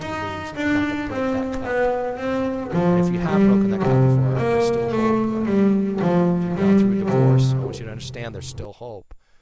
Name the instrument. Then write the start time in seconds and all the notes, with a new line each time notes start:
double bass
0.00 D#4
0.55 D4
1.10 C4
1.64 B3
2.17 C4
2.73 F3
3.28 G3
3.82 C3
4.37 A#3
4.92 A3
5.45 G3
6.01 F3
6.56 G3
7.08 C3